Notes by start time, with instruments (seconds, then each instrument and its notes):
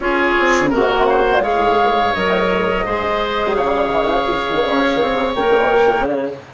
0.00 bassoon C#4, clarinet F4, oboe G#4, flute C#5
0.39 bassoon C4
0.70 bassoon A#3, clarinet F#4, oboe A#4, flute F#5
1.09 oboe C5
1.40 bassoon G#3, clarinet G#4, oboe C#5, flute F5
2.14 bassoon F#3, clarinet A#4, flute D#5
2.85 bassoon G#3, clarinet G#4, oboe C5
3.54 bassoon C#3, oboe C#5, flute F5
4.65 bassoon C#4
5.01 bassoon C4
5.35 bassoon A#3, clarinet A#4, flute G5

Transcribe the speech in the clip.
شوره ها تجربه کنیم ترجمه کنیم. این همون حالتی است که عاشق وقتی که عاشقه